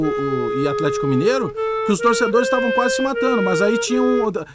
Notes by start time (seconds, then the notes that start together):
0.01 G#4
1.54 A4
1.98 A#4
2.32 C5
3.12 A#4
3.87 G#4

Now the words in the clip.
o, e Atlético Mineiro que os torcedores estavam quase se matando, mas aí tinham.